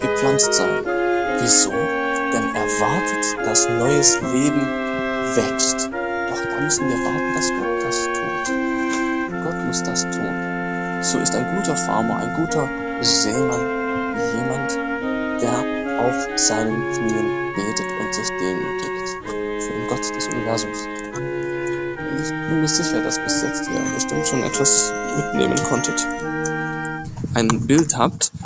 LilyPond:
<<
  \new Staff \with { instrumentName = "clarinet" } { \time 4/4 \tempo 4 = 71 dis''4 f''4 g''4 gis''4 | f''4 e''2 f''8 g''8 | gis''4 g''2 f''4~ | f''1~ |
f''4.~ f''16 dis''4 f''8 fis''8 gis''16~ | gis''8. ais''2 gis''4~ gis''16~ | gis''2 g''2~ | g''4 f''2 g''4 | }
  \new Staff \with { instrumentName = "trumpet" } { \time 4/4 b'8 ais'8 gis'4 cis''4 c''4 | gis'8 ais'8 c''2 ais'4 | c''4 cis''4 c''4 a'4~ | a'2~ a'8. ais'4 c''16~ |
c''8. ais'4. gis'4. cis''16~ | cis''2~ cis''8. c''4~ c''16~ | c''4 b'4 ais'2 | c''2 ais'2 | }
  \new Staff \with { instrumentName = "viola" } { \time 4/4 gis'8 fis'8 f'8 dis'8 cis'4 dis'4 | f'4 g'2 f'4~ | f'2 e'4 c'4~ | c'2~ c'8. cis'4 c'16~ |
c'8. cis'4 dis'4 cis'8 dis'8 f'16~ | f'8. fis'2 dis'4~ dis'16~ | dis'4 f'4 dis'2~ | dis'2 d'4 ais4 | }
  \new Staff \with { instrumentName = "tuba" } { \time 4/4 gis4 cis'8 c'8 ais4 gis4 | cis'4 c'2 cis'4 | c'4 ais4 c'4 f4~ | f2~ f8. ais4 a16~ |
a8. ais4 c'4 cis'4 cis16~ | cis8. fis2 gis4~ gis16~ | gis4 cis4 dis4 dis'8 d'8 | c'8 ais8 gis4 ais4 dis4 | }
>>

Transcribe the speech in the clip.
gepflanzt sein. Wieso? Denn er wartet, dass neues Leben wächst. Doch da müssen wir warten, dass Gott das tut. Gott muss das tun. So ist ein guter Farmer, ein guter Seemann jemand, der auf seinen Knien betet und sich demütigt für den Gott des Universums. Und ich bin mir sicher, dass bis jetzt ihr bestimmt schon etwas mitnehmen konntet. Ein Bild habt,